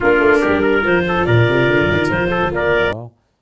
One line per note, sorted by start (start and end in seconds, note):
0.00 0.19 A#3
0.00 0.82 D4
0.00 0.40 F4
0.00 0.85 A#4
0.19 0.40 A3
0.41 0.85 G3
0.41 0.62 G4
0.62 1.03 A#4
0.82 1.26 F3
0.82 2.92 F4
0.82 1.24 C5
1.07 1.26 A4
1.24 1.47 A#2
1.24 2.30 A#4
1.24 2.08 D5
1.48 1.66 C3
1.66 1.87 D3
1.91 2.10 D#3
2.09 2.51 F3
2.09 2.51 C5
2.30 2.51 A4
2.51 2.93 A#3
2.51 2.93 A#4
2.51 2.93 D5